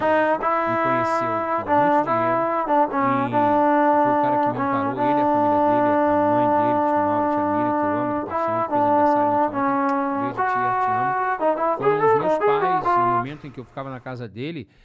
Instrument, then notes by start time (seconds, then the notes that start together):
trombone
0.00 D#4
0.41 E4
1.66 D4
2.06 E4
2.67 D4
2.91 C#4
3.31 D4
4.56 C#4
4.96 D4
8.30 E4
8.69 D4
9.51 C#4
10.37 F#4
11.39 D#4
11.56 E4
11.82 G#4
12.00 A4
12.22 D#4
12.40 G#4
12.61 F#4
12.84 F4